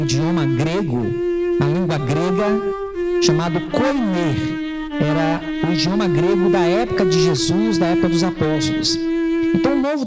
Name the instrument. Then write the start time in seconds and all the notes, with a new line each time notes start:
viola
0.00 E4
1.01 F4
1.97 G4
2.94 F4
3.44 D#4
3.71 D4
3.95 D#4
4.90 D4
5.41 D#4
5.92 F4
6.87 F#4
7.37 E4
8.36 D#4
8.86 E4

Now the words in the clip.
idioma grego, na língua grega, chamado koiner. Era o idioma grego da época de Jesus, da época dos apóstolos. Então, o Novo